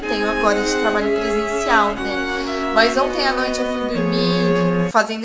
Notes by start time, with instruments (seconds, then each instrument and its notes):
0.00 cello C4, viola D#4, violin G#4 G#5
0.49 violin F#5
0.99 viola C#4, cello C#4, violin E5
1.95 cello A#3, violin F#4 F#5
2.46 violin E5
2.94 cello B3, viola B3, violin D#5
3.94 cello F3, violin G#4 C#5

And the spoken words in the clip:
tenho agora de trabalho presencial, né? Mas ontem à noite eu fui dormir fazendo